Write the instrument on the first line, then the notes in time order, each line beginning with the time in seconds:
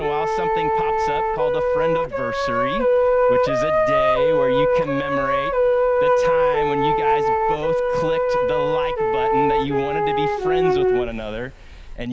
flute
0.00 A4
1.37 B4
2.11 C#5
2.79 B4
3.46 D#5
4.15 B4
4.85 C#5
5.52 B4
6.53 A4
7.61 B4
8.96 A4
9.69 G#4
10.38 F#4